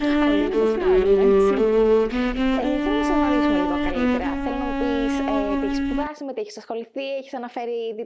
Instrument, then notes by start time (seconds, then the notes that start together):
viola
0.00 D4
0.52 A3
0.81 F#3
1.05 G3
1.57 A3
2.11 B3
2.35 C4
2.63 D4
3.94 B3
4.22 C#4